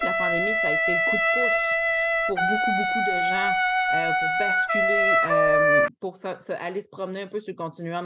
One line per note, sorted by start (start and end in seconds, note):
0.00 2.33 E5
2.35 4.68 F#5
4.68 5.27 E5
5.28 5.87 D5